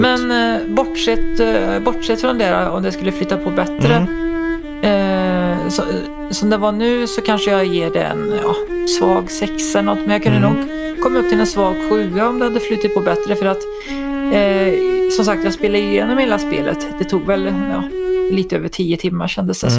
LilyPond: \new Staff \with { instrumentName = "viola" } { \time 4/4 \tempo 4 = 104 e'1~ | e'4 d'2 e'4 | d'1 | g'2 gis'4 f'4 |
dis'2 cis'8 dis'8 f'4 | dis'4 gis'2. | cis'4 fis'4. e'8 d'4~ | d'2 cis'4 fis'4 | }